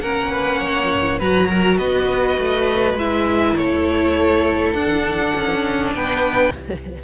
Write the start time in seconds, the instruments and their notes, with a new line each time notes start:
0.00 cello A#3, viola C#4, violin A#4 F#5
0.31 violin B4
0.59 violin C#5
1.18 cello F#3, viola F#4, violin B4 A#5
1.49 violin A#4
1.77 cello B3, violin B4 D#5
2.38 cello A3
2.94 cello G#3, viola E4, violin E5
3.55 cello A3, violin A4 C#5
4.72 cello D4, viola D4, violin F#5
5.35 cello C#4
5.95 cello B3, violin B4 G5